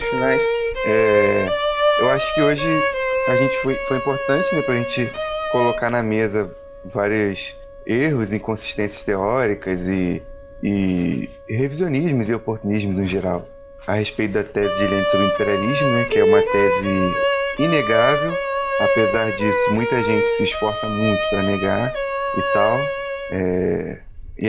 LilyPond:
\new Staff \with { instrumentName = "violin" } { \time 4/4 \tempo 4 = 82 ais'4 c''4 d''4 dis''8 cis''8 | c''4 cis''2 dis''4 | cis''1~ | cis''1~ |
cis''1 | d''4 cis''4 a'8 b'8 cis''4 | d''4 cis''4. b'8 ais'4 | dis''2 cis''2 | }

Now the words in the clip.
finais. É, eu acho que hoje a gente foi, foi importante né, para a gente colocar na mesa vários erros, inconsistências teóricas e, e revisionismos e oportunismos no geral a respeito da tese de Lenin sobre imperialismo, né, que é uma tese inegável. Apesar disso, muita gente se esforça muito para negar e tal. É, e